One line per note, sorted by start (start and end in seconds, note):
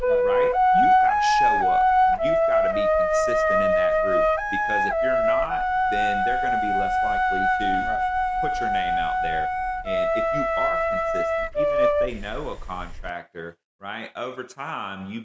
0.00 0.53 B4
0.53 1.08 F#5
1.08 1.61 G#5
1.61 2.16 F#5
2.17 2.72 E5
2.72 4.37 D#5
4.37 4.91 G#5
4.91 5.46 E5
5.47 9.84 F#5
9.84 11.49 E5
11.54 12.10 D5